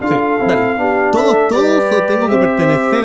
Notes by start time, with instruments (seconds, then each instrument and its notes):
0.00 tuba D4, trombone F4, horn A4, trumpet F5
0.39 tuba C4, trombone E4
0.77 tuba B3, trombone D4, horn G4
1.15 tuba A3, horn A4, trumpet E5
1.51 tuba G3, trombone G4, horn B4, trumpet D5
2.28 tuba C4, horn C5, trumpet E5